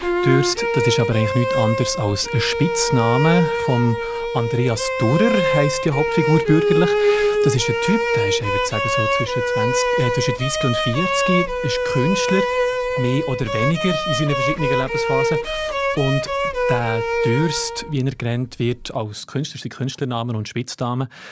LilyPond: \new Staff \with { instrumentName = "violin" } { \time 4/4 \tempo 4 = 107 f'4 ais'4 c''2 | ais'1~ | ais'8 c''2 ais'4 gis'8~ | gis'4. ais'4. b'8 cis''8~ |
cis''8 b'2 dis''4 cis''8~ | cis''8 b'2.~ b'8 | cis''8 dis''4 cis''8 b'8 ais'4 dis''8 | cis''8 dis''8 cis''8 b'8 ais'2 | }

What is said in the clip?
Dürst, das ist aber eigentlich nichts anderes als ein Spitzname vom Andreas Durer, heißt die Hauptfigur bürgerlich. Das ist ein Typ, der ist, ich würde sagen, so zwischen, 20, äh, zwischen 30 und 40, ist Künstler, mehr oder weniger in seinen verschiedenen Lebensphasen. Und der Dürst, wie er genannt wird, als Künstler, Künstlernamen und Spitznamen,